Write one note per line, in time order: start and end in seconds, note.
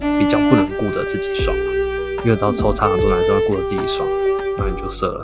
0.01 0.69 D4
0.69 2.81 G4
2.81 3.52 A4
3.54 4.95 G4